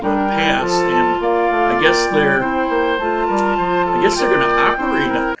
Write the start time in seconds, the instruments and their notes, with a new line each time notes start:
0.00 bassoon G3, clarinet D4, oboe A#4, flute G5
0.31 clarinet E4
0.57 bassoon F3, clarinet F4, oboe A4, flute A5
1.20 bassoon A#3, oboe D5, flute F5
1.50 bassoon A3
1.80 bassoon A#3, flute G5
2.10 bassoon G3
2.38 bassoon C4, clarinet E4, oboe C5
2.69 bassoon A#3
2.98 bassoon A3, clarinet F4, flute A5
3.26 bassoon G3, oboe A#4
3.57 bassoon F3, oboe C5
3.85 oboe A4
4.15 bassoon A#3, oboe D5, flute G5
4.76 bassoon C4, clarinet E4, oboe C5
5.08 oboe A#4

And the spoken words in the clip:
to pass, and I guess they're, I guess they're going to operate on